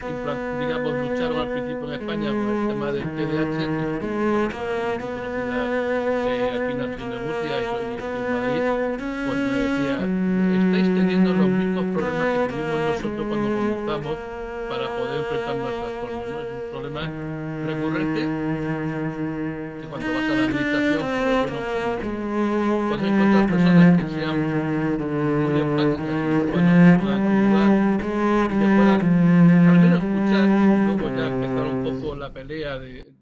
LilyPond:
\new Staff \with { instrumentName = "cello" } { \time 4/4 \tempo 4 = 60 b2 gis4 dis4 | gis8 ais8 b2 ais4 | b4 cis'4 fis2 | b8 ais8 gis4 ais2~ |
ais4 dis2. | dis'8 d'8 c'8 ais8 gis4 g8 f8 | dis4 d4 dis8 f8 g4 | gis8 g8 f4 g4 c4 | }